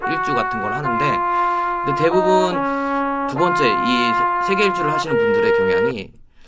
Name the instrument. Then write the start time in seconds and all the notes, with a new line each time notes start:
trombone
0.01 F#4
0.83 F4
2.10 D#4
2.50 C#4
3.37 F4
5.06 A#4